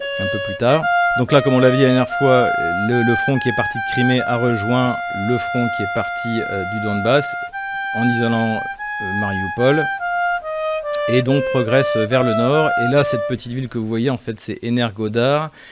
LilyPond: \new Staff \with { instrumentName = "clarinet" } { \time 4/4 \tempo 4 = 144 cis''4. dis''8 f''4 dis''4~ | dis''4 f''2 g''4 | gis''4 g''4 f''2~ | f''1~ |
f''2 g''2~ | g''4 gis''2 g''4 | f''4 dis''4 d''4 c''4 | d''4 e''4 f''4 d''4 | }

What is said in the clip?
un peu plus tard. Donc là, comme on l'a vu la dernière fois, le, front qui est parti de Crimée a rejoint le front qui est parti euh, du Donbass en isolant euh, Mariupol et donc progresse vers le nord. Et là, cette petite ville que vous voyez, en fait, c'est Energodar.